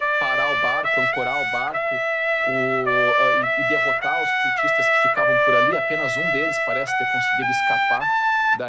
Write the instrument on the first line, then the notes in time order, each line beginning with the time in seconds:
trumpet
0.00 D5
0.84 E5
1.12 F#5
1.73 E5
2.85 D5
3.43 E5
4.01 F#5
4.57 E5
5.15 D5
5.71 E5
6.86 F#5
7.41 G5
8.00 A5